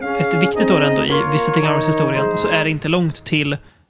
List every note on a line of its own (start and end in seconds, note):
0.00 0.53 C#4
0.00 0.55 C#4
0.00 1.06 G#4
0.00 0.54 F5
0.55 1.10 C4
0.55 1.08 D#4
0.55 1.08 D#5
1.06 1.58 A#3
1.06 1.62 F4
1.06 2.12 A#4
1.06 2.13 C#5
1.58 2.11 D#3
1.58 2.68 D#4
2.13 2.69 G#3
2.13 2.67 G#4
2.13 2.67 C5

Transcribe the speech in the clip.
ett viktigt år ändå i Visiting Hours-historien, så är det inte långt till